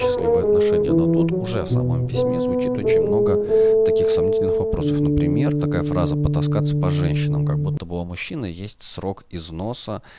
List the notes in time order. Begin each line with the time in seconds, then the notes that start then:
0.00 B3
0.22 A#3
0.41 G#3
0.87 E3
1.30 F#3
1.69 B2
2.14 B3
2.83 A3
3.02 G#3
3.47 A3
4.77 D3